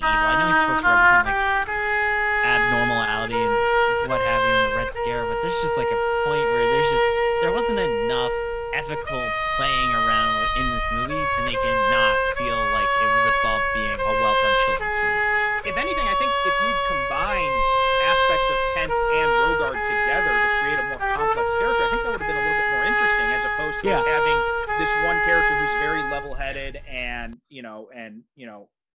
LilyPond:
\new Staff \with { instrumentName = "oboe" } { \time 4/4 \tempo 4 = 73 dis'4 f'8 g'8 gis'2 | ais'4 c''4 ais'2~ | ais'2. dis''4~ | dis''4. cis''8 c''4 cis''4~ |
cis''4 c''4 gis'4 cis''4~ | cis''4 c''2 ais'4 | gis'4. g'16 a'16 ais'4 gis'4~ | gis'4 ais'4 gis'2 | }